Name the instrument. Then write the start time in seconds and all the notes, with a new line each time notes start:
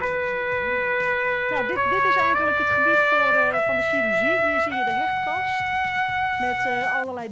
trumpet
0.00 B4
1.76 C#5
2.34 D5
3.52 E5
4.71 F#5